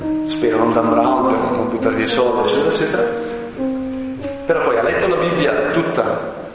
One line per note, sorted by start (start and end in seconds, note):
0.00 0.86 D#4
0.86 1.16 D4
1.19 1.46 C4
1.46 1.76 B3
1.79 2.08 C4
2.08 2.38 A#3
2.38 2.94 G#3
2.94 3.54 A#3
3.57 4.17 C4
4.21 4.81 C#4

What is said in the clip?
spero non Dan Brown per non buttare via i soldi, eccetera, eccetera. Però poi ha letto la Bibbia tutta